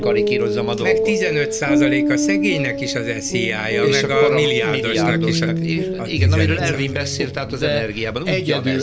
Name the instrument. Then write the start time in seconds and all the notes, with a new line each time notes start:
tuba
0.00 G#3
0.82 A3
1.66 D4
2.48 C#4
3.30 F#3
3.69 G#3
4.11 A3
4.93 E3
5.75 F#3
6.15 F#2
6.58 C#3